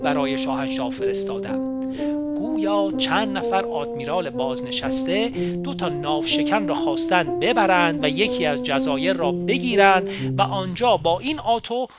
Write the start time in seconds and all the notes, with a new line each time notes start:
0.00 C4
0.98 G3
1.47 C4
1.98 D4
2.43 D#4
2.92 C4
3.38 A#3
4.33 B3
4.82 C4
5.34 F3
5.80 F4
6.04 E4
6.30 D4
6.76 E4
7.26 F4
7.50 E4
7.74 D4
7.98 C4
8.22 B3
8.71 C4
9.21 F3
9.70 G3
10.17 C3